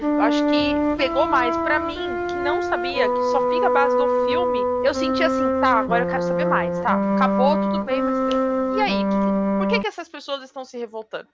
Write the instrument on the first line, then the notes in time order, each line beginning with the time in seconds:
bassoon
0.00 D4
0.97 E4
1.94 F4
2.93 B3
4.92 C4
5.87 F3
6.86 G3
7.87 C4
8.86 G3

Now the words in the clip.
eu acho que pegou mais. Pra mim, que não sabia, que só fica a base do filme, eu senti assim, tá, agora eu quero saber mais, tá? Acabou, tudo bem, mas. eh, E aí? Que Por que, que essas pessoas estão se revoltando?